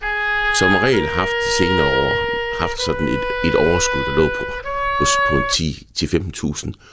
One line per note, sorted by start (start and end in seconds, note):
0.01 0.91 G#4
0.91 2.76 A#4
2.78 4.63 B4
4.64 5.56 C#5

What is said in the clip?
som regel haft de senere år haft sådan et, et overskud, der lå på, på, på 10-15.000.